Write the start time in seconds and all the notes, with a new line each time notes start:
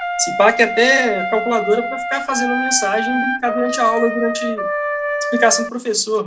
0.00 F5
2.27 G5
3.45 D#5
4.56 D5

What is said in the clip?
Se pá, que até calculadora para ficar fazendo mensagem e brincar durante a aula, durante a explicação do professor.